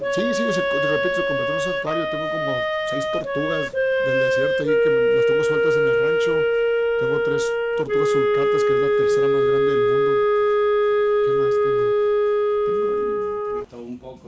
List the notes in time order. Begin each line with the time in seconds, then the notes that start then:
0.00 C#5
1.85 D#5
3.23 C#5
3.73 C5
4.64 A#4
7.86 G#4